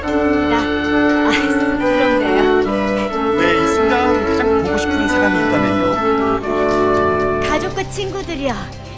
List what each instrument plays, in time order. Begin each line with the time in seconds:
0.00 bassoon D3, clarinet D4, viola A4, oboe F#5
0.90 bassoon D4
1.33 bassoon C#4
1.78 bassoon B3, viola B4, oboe G5
2.20 bassoon A3, viola F#4, oboe F#5
2.64 bassoon G3, viola B4, oboe E5
3.10 bassoon A3, clarinet C#4, viola A4
3.29 bassoon B3, clarinet D4
3.52 bassoon C#4, clarinet E4
3.74 bassoon A3, clarinet C#4
3.99 bassoon B3, clarinet D4
4.20 bassoon C#4, clarinet E4
4.40 bassoon A3, clarinet C#4
4.64 bassoon D4, clarinet D4, oboe F#5
4.86 bassoon C#4
5.06 bassoon B3, viola B4
5.32 bassoon A3
5.52 bassoon G3, oboe E5
5.76 bassoon E3
5.94 bassoon A3, clarinet C#4, viola A4
6.20 viola G4
6.41 bassoon D3, clarinet A3, viola F#4, oboe D5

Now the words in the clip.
뿐입니다. 아, 쑥스럽네요. 네, 이 순간 가장 보고 싶은 사람이 있다면요. 네, 가족과 친구들이요.